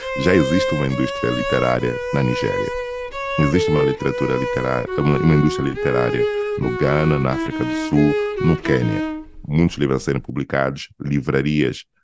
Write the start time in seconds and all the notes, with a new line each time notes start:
0.00 C5
0.89 C#5
1.78 B4
3.12 C#5
3.52 A4
3.98 B4
4.86 F#4
5.74 G#4
6.61 F#4
7.30 E4
7.50 D#4
7.95 G#4
8.36 F#4
8.64 E4
8.80 D#4